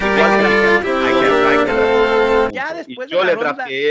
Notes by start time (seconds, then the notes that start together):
0.00 G3 G4 A#4 D5
0.39 F4 A4
0.81 C4 E4 G4 E5
1.28 A#3 D4
1.65 A3 C4 A4 F5